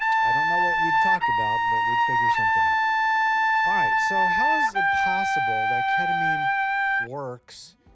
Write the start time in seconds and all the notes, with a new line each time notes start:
0.00 A5
1.20 A#5
2.35 A5
4.74 G5